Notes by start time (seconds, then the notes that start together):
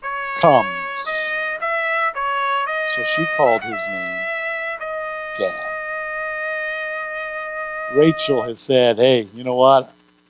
0.02 C#5
1.05 D#5
1.60 E5
2.14 C#5
2.66 D#5
3.45 E5
3.61 F#5
3.72 E5
4.79 D#5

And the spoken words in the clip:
comes. So she called his name Gad. Rachel has said, Hey, you know what?